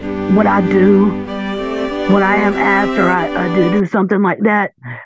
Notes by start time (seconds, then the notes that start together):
0.00 G2 B3 D4 G4
1.24 G3 G4 D5
1.57 A3 C4
1.88 B3 D4
2.19 G3 B3
2.52 C4 E5
3.18 B3 D4 D5